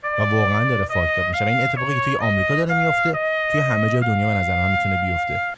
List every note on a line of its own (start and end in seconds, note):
0.02 0.89 D5
0.89 1.33 D#5
1.33 1.76 F5
1.76 2.20 C#5
2.20 2.64 D#5
2.68 3.13 F5
3.13 4.01 D#5
4.01 5.54 F5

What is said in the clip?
و واقعا داره فاکتاپ میشه. و این اتفاقی که توی آمریکا داره میفته توی همه جای دنیا به نظر من می‌تونه بیفته.